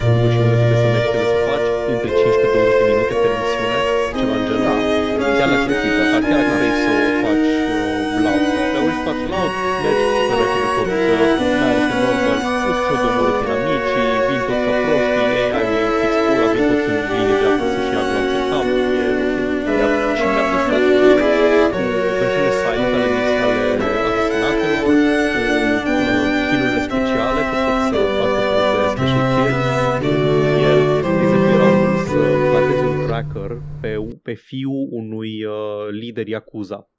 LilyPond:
<<
  \new Staff \with { instrumentName = "violin" } { \time 4/4 \tempo 4 = 58 d''2 c''4 cis''4 | dis''4 f''8 fis''8 gis''4 fis''4~ | fis''4 ais''4. fis''4.~ | fis''4 cis''4 d''4 e''4 |
fis''2. e''4 | d''4 cis''4 d''4 e''8 fis''16 g''16 | fis''4 g''4 e''4 d''4 | e''4 d''4 c''4 b'4 | }
  \new Staff \with { instrumentName = "viola" } { \time 4/4 ais'2 c''4 ais'4 | gis'2 ais'2 | b'4 cis''8 b'8 cis''8 ais'8 b'4 | d''4 cis''4 b'4 a'4~ |
a'8 g'8 fis'2 b'8 cis''8 | fis'8 gis'8 ais'4 b'4 a'4~ | a'4 g'2.~ | g'4 fis'4 g'4 fis'4 | }
  \new Staff \with { instrumentName = "cello" } { \time 4/4 f'1 | dis'4 cis'8 dis'8 f'4 dis'4~ | dis'4 fis'4. e'8 d'8 cis'8 | b4 fis'2 e'4 |
d'4 cis'4 d'4. cis'8 | d'8 e'8 fis'2 e'4 | d'2 c'4 b4 | c'8 b8 a4 g4 b4 | }
  \new Staff \with { instrumentName = "tuba" } { \time 4/4 ais,4 ais4 a4 ais4 | c'4 cis'4 d'4 dis'4 | d'16 cis'16 b8 fis8 gis8 ais8 fis8 b4~ | b8. gis16 ais4 b4 cis'4 |
d'4 ais4 b4 gis8 ais8 | b4 fis4 b4 cis'4 | d'4 b4 c'4 g4 | c4 d4 e4 d4 | }
>>